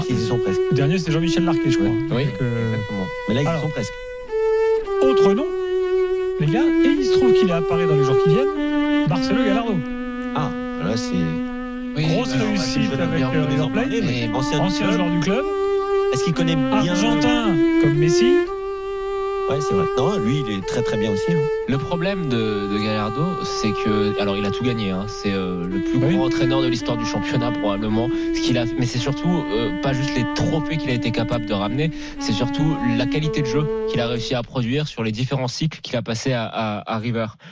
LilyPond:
\new Staff \with { instrumentName = "viola" } { \time 4/4 \tempo 4 = 56 fis'4 e'4 b'2 | a'8 g'8 fis'4 e'8 fis'8 g'4 | d'8 c'8 b2~ b16 c'8.~ | c'4~ c'16 d'4 g'4 c'8 d'16~ |
d'16 e'8 f'8 g'2 a'8.~ | a'16 g'2.~ g'8. | e'4 d'4 e'4 d'4~ | d'2 cis'4 a4 | }